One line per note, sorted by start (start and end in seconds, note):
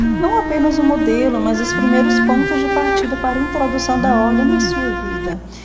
0.02 1.53 D#4
1.53 2.26 F4
2.26 3.02 G4
3.04 5.32 F4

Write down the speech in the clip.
não apenas o modelo, mas os primeiros pontos de partida para a introdução da ordem na sua vida.